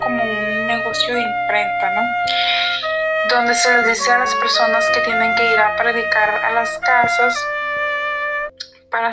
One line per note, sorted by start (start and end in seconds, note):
0.00 1.12 D#5
1.12 2.81 F5
2.81 3.38 D#5
3.38 3.95 F5
3.99 4.53 C#5
4.53 5.08 D#5
5.08 5.64 F5
5.64 6.77 D#5
6.82 7.35 F5
7.35 8.48 D5